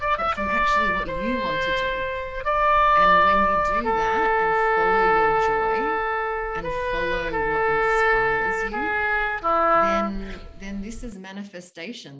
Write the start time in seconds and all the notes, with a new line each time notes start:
0.00 D5
0.17 E5
0.36 D5
1.07 C5
2.44 D5
3.84 A4
6.63 B4
7.31 A4
8.71 G#4
9.42 E4